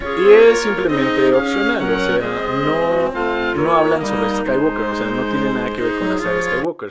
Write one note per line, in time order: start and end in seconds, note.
0.00 0.20 C#4
0.00 0.89 F4
0.00 0.46 G#4
0.00 0.87 C#5
0.23 0.45 C4
0.45 0.87 A#3
0.45 0.89 A#4
0.87 1.32 C4
0.87 1.34 D#4
0.87 1.78 G#4
0.87 1.31 D#5
1.33 2.21 C#4
1.33 1.78 C#4
1.33 1.77 F5
1.79 2.22 F#3
1.79 2.20 A#4
1.79 2.20 F#5
2.20 3.11 G#3
2.20 3.54 C4
2.20 2.86 G#4
2.20 3.09 D#5
2.87 3.09 F#4
3.12 3.56 A3
3.12 4.01 F4
3.12 3.56 F5
3.56 4.00 A#3
3.56 4.45 A#3
3.56 3.98 C#5
3.98 4.45 G3
3.98 5.78 D#4
3.98 4.43 D#5
4.45 5.99 G#3
4.45 5.78 G#3
4.45 6.22 C5
5.78 6.19 D#4
5.78 6.65 G#4
5.99 6.22 F#3
6.19 6.65 F3
6.19 6.63 F4
6.19 6.65 C#5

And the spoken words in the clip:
Y es simplemente opcional, o sea, no, no hablan sobre Skywalker, o sea, no tiene nada que ver con la saga Skywalker,